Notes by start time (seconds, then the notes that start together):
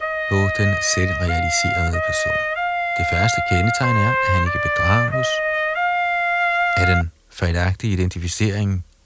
0.00 D#5
1.27 F5
1.92 D#5
2.55 F5
3.82 C5
4.45 D5
5.11 D#5
5.75 F5